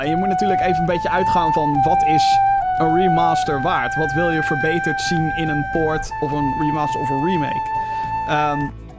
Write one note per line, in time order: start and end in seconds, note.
0.00 0.87 F#5
0.87 1.74 A5
1.74 2.60 G5
2.60 3.44 F#5
3.44 6.05 G5
6.09 8.70 A5